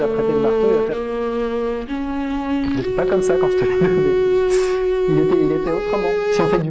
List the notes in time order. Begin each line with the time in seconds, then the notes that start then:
0.00 A3
0.92 A#3
1.87 C#4
2.82 F#4
5.66 G#4